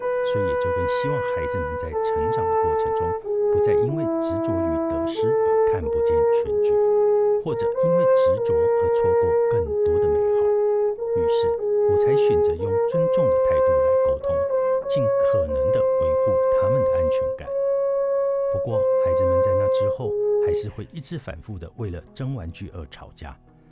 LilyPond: \new Staff \with { instrumentName = "horn" } { \time 4/4 \tempo 4 = 93 b'2. a'4~ | a'4 gis'4 e'2 | a'4 ais'4 gis'4. ais'8 | c''4 ais'2 gis'4~ |
gis'4 ais'4 gis'4. ais'8 | c''2 cis''8 c''8 cis''4 | c''2. cis''4~ | cis''4 c''2 gis'4 | }